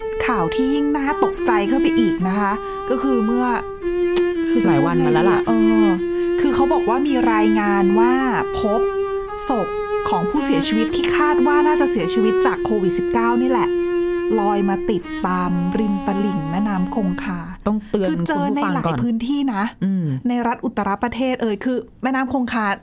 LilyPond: \new Staff \with { instrumentName = "viola" } { \time 4/4 \tempo 4 = 110 a'2 g'8 f'8 e'4 | g'2. f'4 | e'4 f'4 e'4 f'4~ | f'4 e'4 f'4 g'4~ |
g'4 gis'2 cis'8 dis'8 | f'2 fis'4 f'4~ | f'2.~ f'8 dis'8 | cis'1 | }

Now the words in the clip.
ข่าวที่ยิ่งน่าตกใจเข้าไปอีกนะคะก็คือเมื่อคือจะหลายวันพูดไงมาแล้วดีล่ะอเออคือเขาบอกว่ามีรายงานว่าพบศพ ของผู้เสียชีวิตที่คาดว่าน่าจะเสียชีวิตจากโควิด -19 นี่แหละ ลอยมาติดตามริมตลิ่งแม่น้ำคงคา ต้องเตือนคือเจอคุณในผู้ฟังหลาก่ยอนพื้นที่นะอืมในรัฐอุตรประเทศเอ่ยคือ แม่น้ำคงคา